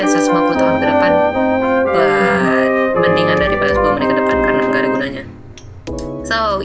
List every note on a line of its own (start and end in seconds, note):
0.00 0.53 D4
0.00 0.28 G4
0.00 0.55 B4
0.00 1.86 G5
0.28 0.54 F4
0.53 1.06 C4
0.53 0.80 D#4
0.53 0.80 C5
0.80 1.33 D4
0.80 1.33 D5
1.07 1.33 B3
1.33 1.85 C4
1.33 1.60 D#4
1.33 2.13 C5
1.61 1.85 F4
1.85 2.38 G3
1.85 2.91 G4
1.85 2.39 F5
2.15 2.41 B4
2.40 2.93 C4
2.40 3.47 C5
2.40 2.95 D#5
2.94 3.45 F3
2.94 3.44 G#4
2.94 4.00 D5
3.44 3.98 G3
3.44 3.71 G4
3.44 3.99 B4
3.75 3.98 F4
3.98 5.05 C4
3.98 5.05 D#4
3.98 5.05 G4
3.98 5.06 C5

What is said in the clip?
lihat 150 tahun ke depan. But mendingan daripada 10 menit ke depan karena nggak ada gunanya. So,